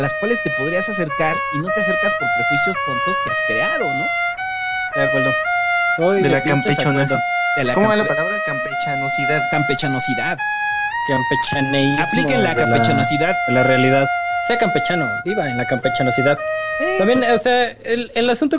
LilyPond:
\new Staff \with { instrumentName = "trumpet" } { \time 4/4 \tempo 4 = 110 dis''2 cis''4 dis''4 | f''4 cis''4 dis''4 f''4 | fis''4 dis''4 f''4 fis''4~ | fis''4 f''4 dis''2 |
f''2 fis''4 gis''4 | ais''4 gis''4. fis''8 f''4~ | f''1 | fis''4 f''4 dis''2 | }